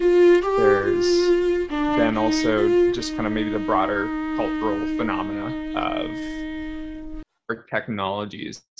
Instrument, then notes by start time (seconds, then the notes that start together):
viola
0.00 F4
0.42 G4
0.83 F4
1.70 D4
2.14 D#4
2.56 F4
2.97 D#4